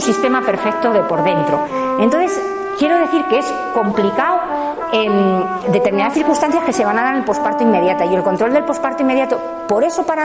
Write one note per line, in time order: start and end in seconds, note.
0.02 0.57 G4
0.57 1.13 E4
1.13 1.69 D4
1.69 2.24 C4
2.24 2.80 G4
2.82 3.93 F#4
3.93 4.47 E4
4.47 4.75 D4
4.79 5.06 E4
5.06 5.61 F#4
5.61 5.89 B3
5.90 6.18 C#4
6.18 6.45 D4
6.45 6.71 E4
6.71 7.28 F#4
7.30 8.40 D4
8.40 10.08 E4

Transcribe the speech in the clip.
sistema perfecto de por dentro. Entonces, quiero decir que es complicado en determinadas circunstancias que se van a dar en el posparto inmediato y el control del posparto inmediato. Por eso, para